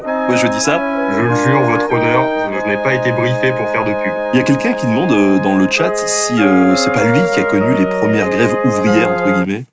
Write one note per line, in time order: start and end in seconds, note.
0.00 0.65 C4
0.00 0.63 D#4
0.00 0.62 D#5
0.00 1.88 G#5
0.63 1.26 C#4
0.63 1.25 E4
0.63 0.95 C#5
0.95 1.10 B4
1.10 2.49 A#4
1.27 1.89 D4
1.27 1.89 F4
1.88 2.49 D#4
1.88 5.76 D#4
1.88 2.50 G5
2.49 6.36 G#3
2.49 6.37 C5
2.49 5.76 G#5
5.76 6.99 G#4
5.76 6.36 D#5
6.36 6.66 C#4
6.36 8.23 C#5
6.36 7.60 F5
6.66 6.97 C4
6.98 7.29 A#3
6.98 8.21 A#4
7.30 7.58 G#3
7.58 8.20 F#3
7.58 8.84 D#5
8.21 8.83 G#3
8.21 9.44 G#4
8.21 9.45 C5
8.85 9.45 F3
8.85 9.45 F5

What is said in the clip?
Moi, je dis ça. Je le jure, votre honneur, je n'ai pas été briefé pour faire de pub. Il y a quelqu'un qui demande euh, dans le chat si euh, c'est pas lui qui a connu les premières grèves ouvrières entre guillemets.